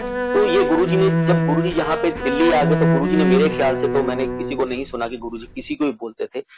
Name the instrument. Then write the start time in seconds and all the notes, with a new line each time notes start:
cello
0.00 B3
0.86 E3
1.72 A#3
2.20 B3
2.60 E3
3.02 F#3
3.44 B2